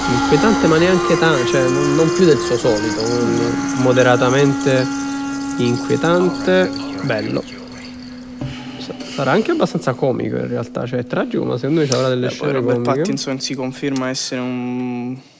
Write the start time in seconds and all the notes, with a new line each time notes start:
0.00 C#4
0.76 F4
2.61 D#4
2.99 C#4
7.42 B3